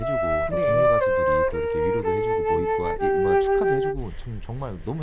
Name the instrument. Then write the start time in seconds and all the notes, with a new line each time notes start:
flute
0.00 E5
0.50 D5
1.00 C5
1.52 A#4
2.03 A4
2.98 G4